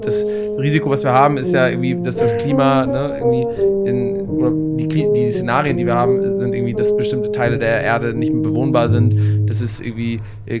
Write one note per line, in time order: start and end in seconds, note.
0.00 1.41 G#3
1.42 2.13 F3
2.15 2.48 A#3
2.48 2.83 C4
2.85 3.20 C#4
3.20 3.56 A#3
3.56 4.27 G3
4.28 4.97 D#3
4.97 5.32 G#3
5.32 5.67 F#3
5.68 6.02 F3
6.02 6.72 G3
6.73 7.44 G#3
7.45 8.14 C#3
8.14 8.85 D#3
8.86 9.56 G#2